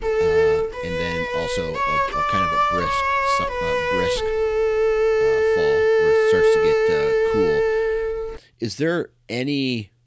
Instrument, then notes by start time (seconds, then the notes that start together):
viola
0.02 A4
0.73 B4
1.74 C#5
2.12 D5
2.79 C#5
3.48 B4
4.16 A4